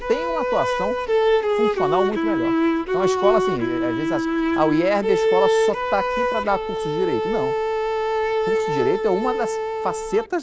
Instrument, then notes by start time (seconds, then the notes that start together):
violin
0.00 B4
1.06 A4
1.43 G#4
1.76 F#4
2.14 E4
2.87 F#4
3.59 E4
5.02 A4
5.73 B4
6.48 A4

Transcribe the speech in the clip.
tenha uma atuação funcional muito melhor. Então a escola, assim, às vezes acha, o IERB, a escola só está aqui para dar curso de direito. Não. Curso de direito é uma das facetas